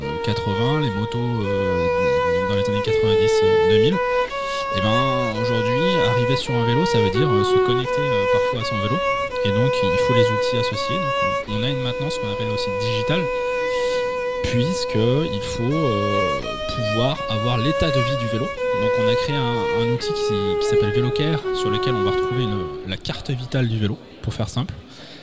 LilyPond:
\new Staff \with { instrumentName = "violin" } { \time 4/4 \tempo 4 = 84 ais'2 b'2 | a'4. b'8 cis''4. b'8~ | b'4 ais'4 fis'4 b'4 | cis''4 b'2 cis''4 |
b'1~ | b'2 cis''4 dis''4 | cis''2 b'4 ais'4 | gis'2 fis'2 | }